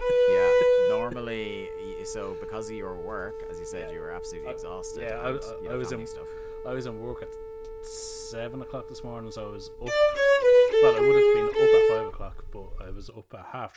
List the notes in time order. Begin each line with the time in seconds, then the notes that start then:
0.00 B4
1.10 A4
9.86 D5
10.16 C#5
10.42 B4
10.71 A4
10.97 G#4
11.54 A4